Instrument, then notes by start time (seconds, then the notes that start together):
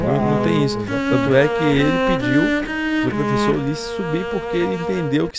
cello
0.00 G#3
0.87 C#4
1.32 A#3
1.78 C4
2.20 D4
2.66 D#4
3.11 G#3
3.54 A#3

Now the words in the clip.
Não- não, Claro, tem isso. exatamente. Tanto é que ele pediu pro professor Ulisses subir porque ele entendeu que